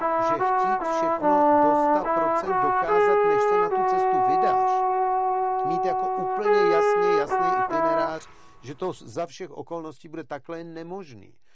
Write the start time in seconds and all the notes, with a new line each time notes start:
0.00 E4
0.39 F#4
0.80 E4
1.20 D4
2.04 E4
2.46 F#4
2.87 G#4
3.70 F#4
6.44 G#4
7.30 F#4
7.70 E4